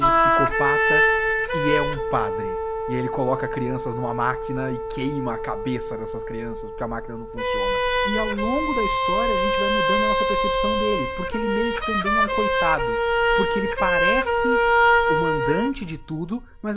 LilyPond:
\new Staff \with { instrumentName = "oboe" } { \time 4/4 \tempo 4 = 122 e'4 a'2 b'4 | a'1~ | a'1~ | a'2. b'4~ |
b'4 c''2.~ | c''2. ais'4 | dis''8 d''8 c''4 ais'2 | c''4 ais'2. | }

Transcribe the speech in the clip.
de psicopata e é um padre. E ele coloca crianças numa máquina e queima a cabeça dessas crianças porque a máquina não funciona. E ao longo da história a gente vai mudando a nossa percepção dele, porque ele meio que também é um coitado, porque ele parece o mandante de tudo, mas